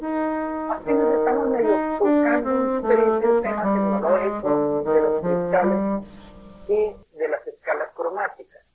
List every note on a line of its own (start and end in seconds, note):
0.00 0.80 D#4
0.85 1.61 D#3
1.61 2.01 D#4
2.03 2.43 D4
2.43 2.82 C4
2.82 3.21 A3
3.21 3.41 A#3
3.44 3.61 G#3
3.61 4.01 G3
4.03 4.43 G#3
4.43 4.83 D3
4.84 5.21 D#3
5.21 5.60 F3
5.60 6.00 G3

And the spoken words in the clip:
Así nos estamos medio tocando un triste el tema tecnológico de los cristales y de las escalas cromáticas.